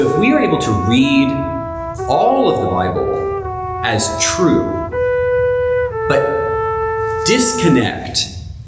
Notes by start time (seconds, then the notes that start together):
0.00 F#4
1.00 E4
1.97 F#4
2.95 G4
3.43 F#4
3.93 E4
4.91 B4
5.90 A4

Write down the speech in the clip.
if we are able to read all of the Bible as true, but disconnect